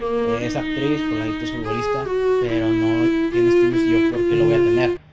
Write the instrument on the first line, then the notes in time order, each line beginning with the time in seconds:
viola
0.00 A#3
0.41 D#4
1.64 G#4
2.05 F#4
2.50 E4
3.32 F4
3.71 E4
4.13 F4